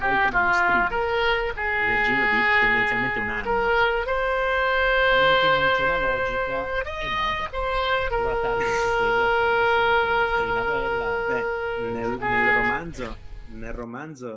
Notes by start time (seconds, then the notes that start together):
0.00 G4
0.32 F4
0.90 A#4
1.56 G#4
3.45 A#4
4.06 C5
6.85 D#5
7.52 C5
8.11 A#4
12.20 G#4